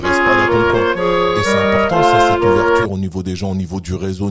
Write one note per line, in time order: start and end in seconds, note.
0.01 0.23 C#4
0.01 0.97 F4
0.01 0.50 G#4
0.01 1.46 C#5
0.23 0.46 C4
0.46 0.94 A#3
0.46 0.73 A#4
0.73 0.96 C5
0.94 1.42 F3
0.94 1.43 G#4
0.94 1.90 C#5
1.43 1.89 G3
1.43 1.91 A#4
1.43 1.89 D#5
1.89 2.37 A3
1.89 2.85 F4
1.89 2.38 C5
1.89 2.37 F5
2.39 2.85 A#3
2.39 2.85 A#4
2.39 2.85 C#5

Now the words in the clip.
restes pas dans ton coin. Et c'est important, ça, cette ouverture au niveau des gens, au niveau du réseau, au